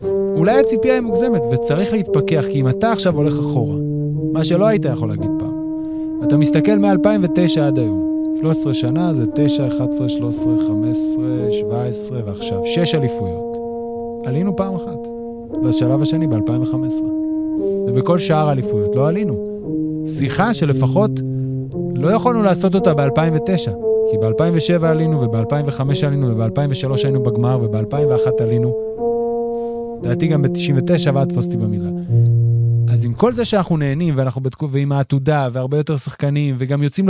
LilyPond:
\new Staff \with { instrumentName = "tuba" } { \time 4/4 \tempo 4 = 58 g8 a8 ais4 g4 d4 | dis4 dis'4 d'4 dis'4~ | dis'4 d'4 dis'4 gis4 | ais2. dis'4~ |
dis'4 g4 gis4 dis8 cis8 | c4 f4 ais4 a4 | ais4 fis4 gis4 a4 | ais4 f2 ais,4 | }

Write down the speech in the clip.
אולי הציפייה היא מוגזמת, וצריך להתפכח, כי אם אתה עכשיו הולך אחורה, מה שלא היית יכול להגיד פעם, ואתה מסתכל מ-2009 עד היום, 13 שנה זה 9, 11, 13, 15, 17 ועכשיו, 6 אליפויות. עלינו פעם אחת, לשלב השני ב-2015. ובכל שאר האליפויות לא עלינו. שיחה שלפחות לא יכולנו לעשות אותה ב-2009, כי ב-2007 עלינו, וב-2005 עלינו, וב-2003 היינו בגמר, וב-2001 עלינו. לדעתי גם ב-99, ואל תתפוס אותי במילה. אז עם כל זה שאנחנו נהנים, ואנחנו בתקופה, ועם העתודה, והרבה יותר שחקנים, וגם יוצאים